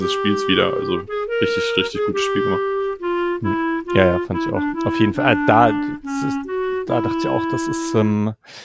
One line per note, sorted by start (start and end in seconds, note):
0.00 1.05 G4
1.07 1.27 G#4
1.27 1.91 A#4
1.93 2.12 G#4
2.12 2.98 G4
2.99 3.40 F4
3.40 3.83 E4
3.84 4.27 F4
4.31 4.52 E4
4.52 4.73 D4
4.73 5.13 E4
5.13 5.98 D4
6.02 6.44 C#4
6.44 6.85 F#4
6.85 8.14 E4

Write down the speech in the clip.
des Spiels wieder. Also richtig, richtig gutes Spiel gemacht. Hm. Ja, ja, fand ich auch. Auf jeden Fall. Äh, da, da dachte ich auch, das ist, ähm,